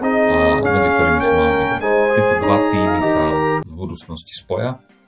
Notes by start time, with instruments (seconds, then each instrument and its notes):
0.00 tuba C4, trombone D#4, horn G#4, trumpet D#5
0.61 trombone C#4, tuba C#4, trumpet F5
1.20 tuba A#3, horn A#4, trumpet G5
1.80 tuba G#3, trombone D#4, horn C5, trumpet G#5
2.09 trombone G#4
2.39 tuba D#4, horn C#5, trumpet A#5
2.72 horn D#5
2.86 horn F5
3.00 tuba D#3, trombone G4, horn D#5
3.30 horn A#4